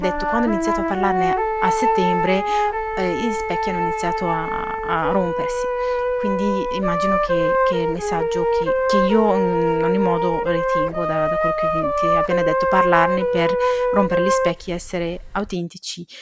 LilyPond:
\new Staff \with { instrumentName = "flute" } { \time 4/4 \tempo 4 = 132 d'4 e'4 fis'4 a'4~ | a'4 gis'4 a'2~ | a'2. b'4~ | b'2. d''4 |
c''4 ais'8 gis'8 ais'4 c''4 | ais'2. c''4 | dis''2 d''4 c''4~ | c''4 b'2 c''4 | }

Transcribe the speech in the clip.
detto quando ho iniziato a parlarne a settembre eh, gli specchi hanno iniziato a, a rompersi. Quindi immagino che, che il messaggio che, che, io in ogni modo ritengo da, da quello che ti hai appena detto, parlarne per rompere gli specchi, essere autentici